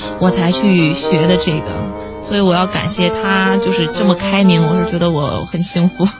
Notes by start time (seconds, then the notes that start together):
0.00 G#2
0.23 A#2
0.49 C3
0.76 C#3
1.00 D#3
1.44 G#2
2.43 G#3
2.96 A3
3.43 A#3
3.93 F3
4.19 G3
4.42 A3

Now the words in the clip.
我才去学的这个。所以我要感谢他，就是这么开明，我是觉得我很幸福。